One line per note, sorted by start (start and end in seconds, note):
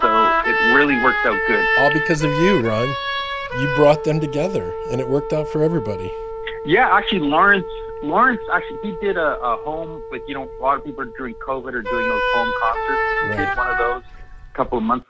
0.00 0.43 E4
0.43 0.87 A4
0.88 1.30 G#4
1.30 2.18 A4
2.20 2.63 B4
2.64 3.50 C#5
3.50 3.92 B4
3.92 11.80 A4
11.84 12.72 B4
12.73 13.36 A4
13.36 13.55 G4
13.55 13.99 F#4